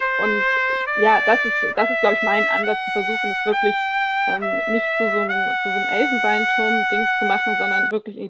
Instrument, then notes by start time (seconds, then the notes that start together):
trumpet
0.00 C5
0.86 D5
1.77 E5
2.63 F#5
3.52 G5
4.41 E5
5.29 F#5